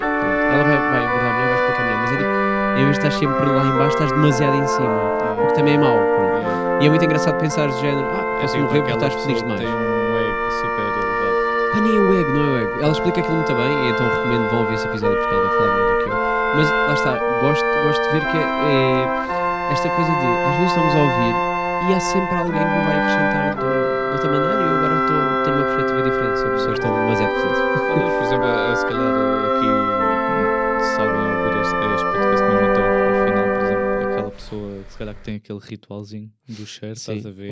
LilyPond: <<
  \new Staff \with { instrumentName = "oboe" } { \time 4/4 \tempo 4 = 56 d''2. e''4 | f''1~ | f''4 d''2. | f''2 d''4 f''4 |
g''2 a''2~ | a''4 g''4 e''2~ | e''4 g''4. f''8 e''4~ | e''4 d''2. | }
  \new Staff \with { instrumentName = "trumpet" } { \time 4/4 a'4 b'2 c''4~ | c''4 ais'4 a'4 c''4~ | c''4 ais'2. | c''2 ais'4 c''4 |
d''4 c''2.~ | c''4 b'4 g'2~ | g'1 | a'2 g'2 | }
  \new Staff \with { instrumentName = "trombone" } { \time 4/4 fis'2 g'2 | f'8 dis'8 d'4 c'4 f'4~ | f'1~ | f'1~ |
f'4 e'4 f'2~ | f'4 d'4 c'2~ | c'4 d'8 c'8 d'4 c'4~ | c'2 b2 | }
  \new Staff \with { instrumentName = "bassoon" } { \time 4/4 d'4 b4 g4 c'8 ais16 c'16 | a4 ais4 f4 a4~ | a4 ais2. | a2 ais4 a4 |
ais4 c'4 f2~ | f4 g4 c2~ | c4 b2 c'4 | a4 f4 g2 | }
>>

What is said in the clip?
Pronto. Ela vai, vai abordar melhor, vai explicar melhor, mas é tipo, em vez de estar sempre lá em baixo, estás demasiado em cima. Ah, O que também é mau, pronto. Yeah. E é muito engraçado pensar de género, ah, É posso tipo morrer porque estás feliz demais. tem um ego super elevado. Pá, nem é o ego, não é o ego. Ela explica aquilo muito bem, e então recomendo vão ouvir esse episódio porque ela vai falar melhor do que eu. Mas lá está, gosto, gosto de ver que é, é esta coisa de às vezes estamos a ouvir e há sempre alguém que me vai acrescentar do, de outra maneira e eu agora estou tenho uma perspectiva diferente sobre pessoas que estão demasiado felizes. Olha, por exemplo, a- a- se calhar eh, aqui, se alguém ouvir este, este podcast mesmo até ao, ao final, por exemplo, aquela pessoa que se calhar que tem aquele ritualzinho do cheiro, estás a ver?